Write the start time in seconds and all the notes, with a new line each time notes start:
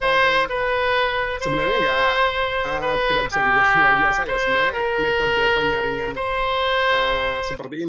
0.01 C5
0.49 B4
1.40 C5
2.81 B4
3.31 G4
4.27 C5
4.72 A#4
6.15 C5